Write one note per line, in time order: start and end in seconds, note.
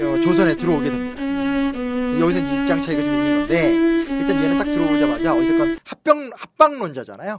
0.00 0.58 E4
0.58 1.15 B3
1.17 1.74 C#4
1.74 2.28 B3
2.28 2.86 C#4
2.91 3.48 D4
3.48 4.05 E4
4.06 4.64 C#4
4.64 5.18 D4
5.18 5.75 E4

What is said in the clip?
어, 조선에 들어오게 됩니다. 음. 여기서 이제 입장 차이가 좀 있는 건데 일단 얘는 딱 들어오자마자 어쨌건 합병 합방론자잖아요.